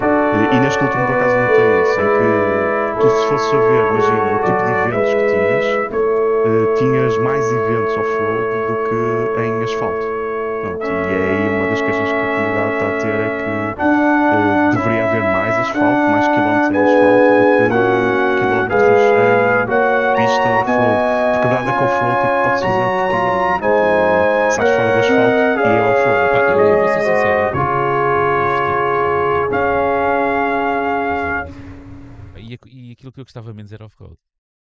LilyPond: <<
  \new Staff \with { instrumentName = "trumpet" } { \time 4/4 \tempo 4 = 61 d''2. cis''4~ | cis''8 d''8 e''4 cis''2~ | cis''2. e''4~ | e''2 fis''4 e''4 |
fis''4 gis''4 fis''4 f''4 | fis''8 ais''8 gis''2 ais''4 | gis''4 fis''4 f''4 dis''4 | cis''2 f''2 | }
  \new Staff \with { instrumentName = "horn" } { \time 4/4 a'4 b'2 a'4~ | a'4 b'4 a'2~ | a'1~ | a'1~ |
a'4 gis'4 fis'4 b'4 | cis''4 dis''4 cis''2 | c''4 cis''8 dis''8 d''16 cis''4~ cis''16 c''8 | gis'1 | }
  \new Staff \with { instrumentName = "trombone" } { \time 4/4 fis'2 e'2 | fis'4 e'2.~ | e'2. cis'4~ | cis'2 d'4 e'4 |
d'4 b4 cis'4 gis'4 | fis'2 f'4 fis'8 f'8 | dis'4 ais'4 gis'4. fis'8 | f'2 cis'2 | }
  \new Staff \with { instrumentName = "tuba" } { \time 4/4 d'8 cis'8 b8 a8 gis4 a4 | gis8 fis8 gis4 a2~ | a1~ | a2 d'4 cis'4 |
d'2 ais4 gis4 | ais4 b4 cis'4 fis4 | gis4 ais8 c'8 cis'4 gis4 | cis2 cis'2 | }
>>